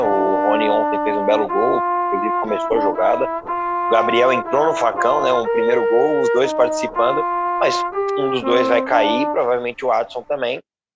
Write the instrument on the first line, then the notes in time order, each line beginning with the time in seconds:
trombone
0.00 D4
1.48 F4
2.47 E4
2.73 D4
2.93 E4
3.47 F4
4.44 E4
4.96 F4
5.44 A#4
6.42 D#4
6.95 F4
7.92 G4
8.41 C4
8.88 D4